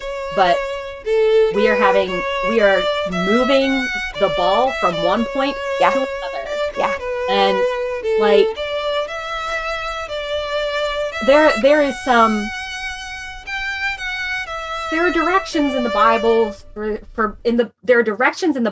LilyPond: \new Staff \with { instrumentName = "violin" } { \time 4/4 \tempo 4 = 116 cis''2 a'4 b'4 | cis''4 d''4 e''4 fis''4 | d''4 e''8 d''8 cis''2~ | cis''8 d''8 cis''8 b'2 a'8~ |
a'8 d''4 e''2 d''8~ | d''4. e''4 fis''4.~ | fis''2 g''4 fis''4 | e''2 d''2 | }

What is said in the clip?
but we are having we are moving the ball from one point yeah. to another yeah and like there there is some there are directions in the Bible for for in the there are directions in the